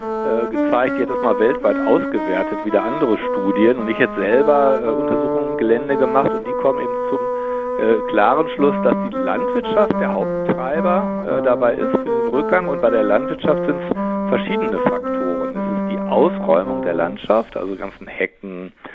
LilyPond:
\new Staff \with { instrumentName = "bassoon" } { \time 4/4 \tempo 4 = 112 a4 d'8 cis'8 b4 cis'4 | dis'4 e'4 b4 gis4 | a4 d2 a4 | b1 |
g4 c'8 b8 a8 g8 f4 | g4 c4 c'8 ais8 a8 f8 | c'4 f4 g4 a8 b8 | c'4 g2 c4 | }